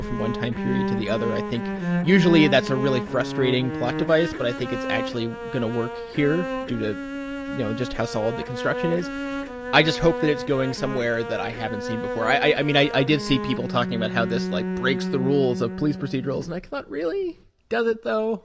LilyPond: \new Staff \with { instrumentName = "cello" } { \time 4/4 \tempo 4 = 117 gis4 g4 gis4 g8 f8 | g4 gis4 cis4 dis4 | dis'8 cis'8 c'4 ais2 | c'4 cis'2~ cis'8 ais8~ |
ais8 b4 cis'4 b4.~ | b8 ais8 gis8 ais4 b4.~ | b8 ais4 gis4 fis4.~ | fis1 | }